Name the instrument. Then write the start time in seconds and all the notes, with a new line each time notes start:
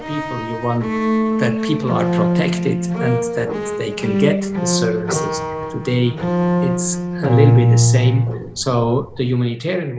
double bass
0.00 D#4
0.81 A3
1.88 F3
2.94 A#3
3.52 G#3
4.02 G3
4.55 F3
5.11 D#3
6.20 F3
7.25 A#2